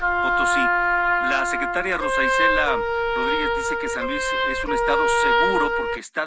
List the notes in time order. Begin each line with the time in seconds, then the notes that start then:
0.00 F4
2.00 C5
2.66 A#4
3.99 C5
4.67 A#4